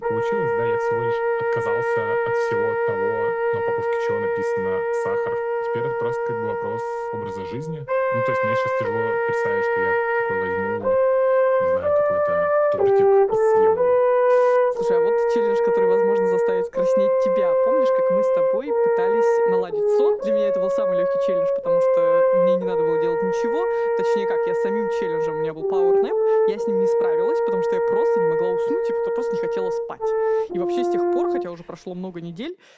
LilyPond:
\new Staff \with { instrumentName = "horn" } { \time 4/4 \tempo 4 = 61 ais'1~ | ais'1 | c''4 ais'2 c''4 | d''4 g'8 a'8 b'4 ais'4~ |
ais'4 c''2 ais'4 | gis'8 cis''4. c''4 ais'4~ | ais'2 g'8 a'8 ais'4~ | ais'2~ ais'8 a'8 f'4 | }